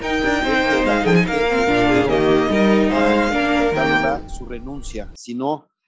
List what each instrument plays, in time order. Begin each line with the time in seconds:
0.00 cello D#4, viola D#4, violin A#4 G5
0.23 cello D4
0.43 cello C4, violin C5
0.62 cello A#3
0.84 cello G#3, violin F5
1.03 cello F3, violin G#4 G5
1.15 violin G#5
1.26 cello A#3, violin A#4 F5
1.49 viola C4
1.67 cello A#2, viola D4
1.87 violin G#4
2.06 cello D#3, viola A#3, violin G4 D#5
2.49 cello G3, viola D#4, violin A#4
2.89 cello G#3, violin C5 F5
3.31 cello A#3, viola D4, violin A#4
3.71 cello D#3, viola A#3, violin G5